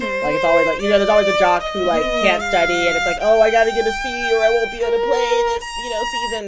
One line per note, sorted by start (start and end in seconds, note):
0.00 0.79 C5
0.79 1.59 D5
1.60 2.39 D#5
2.39 3.19 F5
3.20 4.80 G5
4.80 5.60 A#4
5.60 6.40 A#5